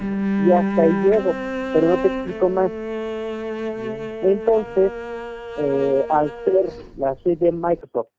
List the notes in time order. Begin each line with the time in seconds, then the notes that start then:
0.00 G3
1.14 C4
2.28 A3
4.52 A#3